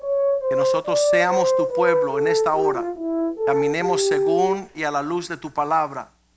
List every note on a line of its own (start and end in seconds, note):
0.00 0.40 C#5
0.40 0.82 C5
0.85 1.27 D5
1.27 1.69 C5
1.69 2.09 B4
2.09 2.52 A4
2.54 2.74 G4
2.74 2.95 F4
2.95 3.36 E4
3.36 3.78 A4
3.79 4.64 G4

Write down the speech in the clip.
Que nosotros seamos tu pueblo en esta hora. Caminemos según y a la luz de tu palabra